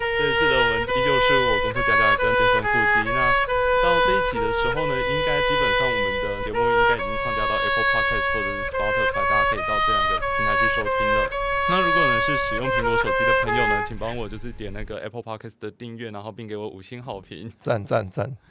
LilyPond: \new Staff \with { instrumentName = "oboe" } { \time 4/4 \tempo 4 = 138 ais'2 b'2 | cis''4 b'4 gis'4 cis''4 | b'2 ais'4 b'4~ | b'2. ais'4 |
cis''1 | c''4 cis''4 dis''4. cis''8~ | cis''4 c''4 cis''2~ | cis''4 c''8 ais'8 c''4 gis'4 | }